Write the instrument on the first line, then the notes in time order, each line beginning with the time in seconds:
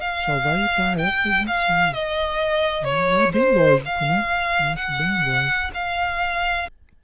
violin
0.00 F5
0.97 G5
1.47 F5
1.93 D#5
2.84 C#5
3.32 C5
3.85 F5
4.76 F#5
5.74 F5